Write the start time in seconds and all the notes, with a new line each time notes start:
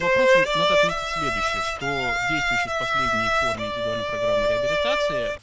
0.00 C5
0.44 D5
0.88 E5
1.81 F5
2.67 E5
3.58 D5